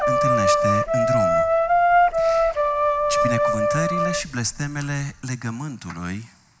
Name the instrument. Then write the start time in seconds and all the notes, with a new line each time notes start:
flute
0.00 D5
0.86 E5
1.67 F5
2.11 E5
2.55 D5